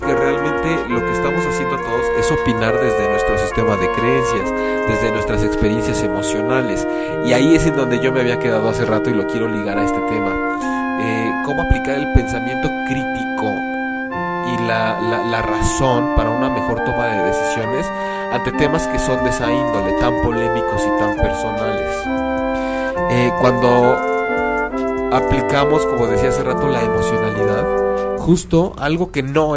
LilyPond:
<<
  \new Staff \with { instrumentName = "trumpet" } { \time 4/4 \tempo 4 = 68 ais'4 c''4 cis''4 dis''4 | cis''4 c''4 ais'2~ | ais'2. f''4 | gis''4 g''2. |
a''2. g''4 | ais''4 a''4 ais''4 a''4 | g''2 a''4 f''4 | e''2 d''2 | }
  \new Staff \with { instrumentName = "horn" } { \time 4/4 f'4 a'4 ais'4 c''4 | ais'4 gis'2 g'8 f'8 | g'2. ais'4 | c''1~ |
c''2 d''2~ | d''4 dis''4 d''4 c''4 | d''4 c''2 a'4 | g'4 a'2 g'4 | }
  \new Staff \with { instrumentName = "trombone" } { \time 4/4 cis'4 f'2 fis'4 | f'4 dis'2.~ | dis'2. f'4~ | f'4 e'2. |
f'2. d'4 | g'2 f'8 g'8 a'8 f'8 | d'8 g'8 e'4 f'4 c'8 d'8 | e'8 d'8 c'8 b8 a4 b4 | }
  \new Staff \with { instrumentName = "tuba" } { \time 4/4 ais4 f4 ais4 a4 | ais4 c'8 cis'8 dis'2 | dis2 dis'4 d'4 | c'1 |
f4 f'8 e'8 d'8 c'8 ais8 a8 | g4 c'4 d'8 dis'8 f'8 dis'8 | ais4 c'4 f8 g8 a8 b8 | c'8 b8 a8 g8 f4 g4 | }
>>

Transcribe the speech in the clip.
que realmente lo que estamos haciendo todos es opinar desde nuestro sistema de creencias, desde nuestras experiencias emocionales. Y ahí es en donde yo me había quedado hace rato y lo quiero ligar a este tema. Eh, ¿Cómo aplicar el pensamiento crítico y la, la, razón para una mejor toma de decisiones ante temas que son de esa índole, tan polémicos y tan personales. Eh, cuando aplicamos, como decía hace rato, la emocionalidad, justo algo que no